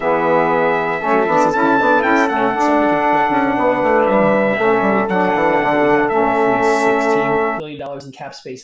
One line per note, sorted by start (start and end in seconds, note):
0.00 1.01 E3
0.00 1.00 B3
0.00 1.00 G#4
0.00 1.50 E5
1.00 1.26 A3
1.00 1.25 C#4
1.00 3.54 A4
1.26 1.52 B3
1.26 1.52 D4
1.52 1.80 C#4
1.52 1.77 E4
1.52 2.02 A5
1.77 2.03 B3
1.77 2.01 D4
2.01 2.29 C#4
2.01 2.27 E4
2.01 2.27 G5
2.28 2.55 A3
2.28 2.51 C#4
2.28 4.05 F#5
2.51 4.55 D4
2.51 3.30 D4
3.30 3.56 C#4
3.57 3.82 B3
3.57 4.57 B4
3.83 4.07 A3
4.05 4.57 G3
4.05 5.07 E5
4.57 4.81 A3
4.57 5.08 C#4
4.57 7.60 A4
4.81 5.06 G3
5.09 5.34 F#3
5.09 6.09 D4
5.09 6.09 F#5
5.34 5.60 E3
5.61 6.10 D3
6.09 7.60 A3
6.09 7.60 C#4
6.09 7.60 E5